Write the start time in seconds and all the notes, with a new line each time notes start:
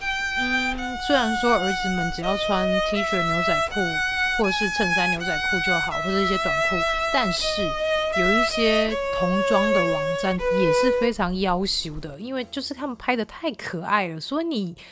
0.00 G5
0.77 F#5
2.23 D#5
2.95 E5
3.71 F#5
4.43 G#5
5.20 F#5
5.91 E5
7.41 D#5
8.12 E5
8.50 D#5
8.90 C#5
10.39 B4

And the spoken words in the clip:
嗯，虽然说儿子们只要穿 T 恤、牛仔裤，或者是衬衫、牛仔裤就好，或者一些短裤，但是有一些童装的网站也是非常要求的，因为就是他们拍得太可爱了，所以你